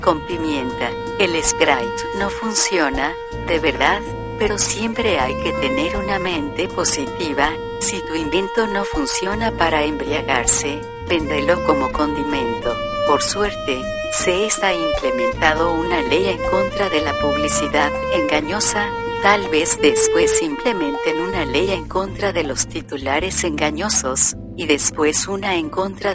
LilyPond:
\new Staff \with { instrumentName = "violin" } { \time 4/4 \tempo 4 = 88 ais'1~ | ais'2.~ ais'16 c''8.~ | c''4~ c''16 ais'2~ ais'8.~ | ais'1~ |
ais'8 c''4 ais'4 d''4 dis''8~ | dis''4. d''8 c''8 ais'4. | c''8 d''4. c''4 ais'4~ | ais'4 a'4 ais'2 | }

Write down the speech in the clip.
con pimienta. El Sprite no funciona, de verdad, pero siempre hay que tener una mente positiva. Si tu invento no funciona para embriagarse, véndelo como condimento. Por suerte, se está implementado una ley en contra de la publicidad engañosa, Tal vez después simplemente una ley en contra de los titulares engañosos, y después una en contra